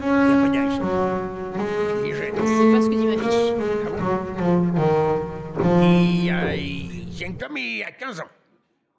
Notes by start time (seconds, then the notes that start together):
0.00 C#4
0.80 F#3
1.58 G#3
2.39 A3
3.21 A#3
3.59 G#3
3.99 F#3
4.39 F3
4.77 D#3
5.61 F3